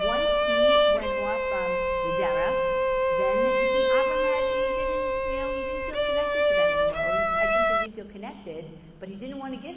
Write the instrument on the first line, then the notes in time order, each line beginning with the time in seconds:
violin
0.00 D5
1.01 C5
5.93 D5
6.94 E5